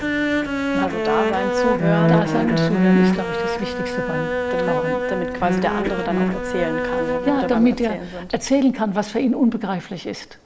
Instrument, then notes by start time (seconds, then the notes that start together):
cello
0.00 D4
0.45 C#4
0.91 A3
1.34 B3
1.79 E3
2.25 D#3
2.50 E3
2.71 F#3
3.14 A#3
3.59 B3
5.42 F#3
5.62 G#3
5.87 A#3
6.10 F#3
6.31 B3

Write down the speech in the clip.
Ja. Also da sein, zuhören. Da sein und, zuhören ist, glaube ich, das Wichtigste beim damit, Trauern. Damit quasi der andere dann auch erzählen kann. ja, damit er erzählen kann, was für ihn unbegreiflich ist.